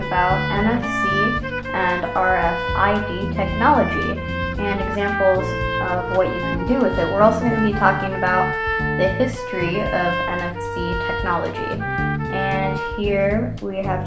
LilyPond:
\new Staff \with { instrumentName = "oboe" } { \time 4/4 \tempo 4 = 148 b'2 d''4. c''16 b'16 | c''4 b'2.~ | b'16 c''4 d''4 c''4 b'8 a'16~ | a'16 g'4 c''4. ais'8 c''8.~ |
c''16 ais'2 a'8. g'4 | a'2. b'4 | c''2 ais'2~ | ais'8 a'8 g'4 a'4 ais'4 | }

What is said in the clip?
about NFC and RFID technology and examples of what you can do with it. We're also going to be talking about the history of NFC technology. And here we have